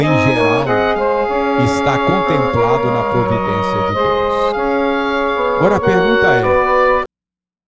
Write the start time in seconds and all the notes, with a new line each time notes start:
0.00 C4 D#4 D#5 G#5
0.34 A#3 C#5
0.64 C4 G#4 D#5 F#5
0.95 G#3 C5 F5
1.27 C#4 C#5
2.24 C4
2.53 A#3 A#4
2.83 G#3
3.13 F#3
3.30 D#5
3.93 G#3 G#4 C5
4.52 C#4 C#5 F5
5.35 B3
5.80 A#3 F#4 F#5
6.42 B3 B4 D5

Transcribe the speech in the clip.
em geral está contemplado na providência de Deus. Agora a pergunta é: